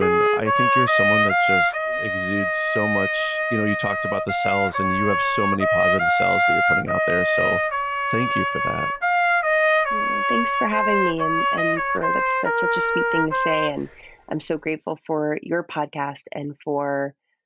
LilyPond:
\new Staff \with { instrumentName = "trumpet" } { \time 4/4 \tempo 4 = 140 gis'4 cis''4 dis''4 f''4 | dis''1~ | dis''2 f''4 cis''4~ | cis''4 dis''4 f''2 |
dis''2 cis''2~ | cis''4 f''4 dis''4 cis''4~ | cis''4 c''4 cis''4 dis''8 cis''8 | c''4 ais'2 c''4 | }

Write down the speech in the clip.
And I think you're someone that just exudes so much. You know, you talked about the cells, and you have so many positive cells that you're putting out there. So thank you for that. Mm, Thanks for having me, and and for that's that's such a sweet thing to say, and I'm so grateful for your podcast and for